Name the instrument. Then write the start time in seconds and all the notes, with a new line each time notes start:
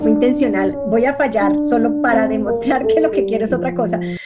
tuba
0.00 D4
0.70 C#4
1.39 D4
2.10 C4
2.45 A#3
2.82 A3
3.11 G3
3.49 F3